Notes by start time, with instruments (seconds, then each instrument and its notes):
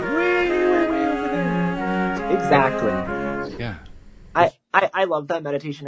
0.00 cello A#3 F4, trumpet A#4, flute C#5
0.44 cello C4 D#4, trumpet G#4, flute D#5
0.89 cello C#4, flute F5
1.11 flute F#5
1.33 cello F3, flute G#5
1.75 cello F#3, trumpet A#4, flute F#5
2.16 cello G#3, trumpet G#4, flute F5
2.42 cello F#3
2.61 cello G#3 C4, flute D#5
2.82 cello F#2, trumpet F#4
3.06 cello C#3 G#3, trumpet F4, flute C#5